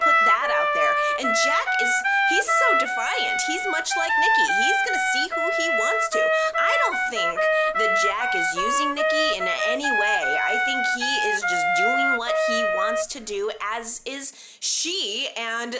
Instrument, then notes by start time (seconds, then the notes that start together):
trumpet
0.00 E5
0.41 D5
1.22 E5
1.65 F#5
2.03 G5
2.46 E5
2.84 F#5
3.89 G5
4.08 A5
4.47 G5
4.87 F#5
5.30 E5
6.11 D#5
6.53 E5
6.91 F#5
7.14 E5
7.35 D#5
7.74 E5
8.19 F#5
8.55 C#5
8.96 D#5
9.39 E5
9.58 D#5
9.82 G#5
10.21 F#5
10.99 G#5
11.41 F5
12.27 D#5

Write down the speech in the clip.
Put that out there." And Jack is he's so defiant. He's much like Nikki. He's going to see who he wants to. I don't think that Jack is using Nikki in any way. I think he is just doing what he wants to do as is she and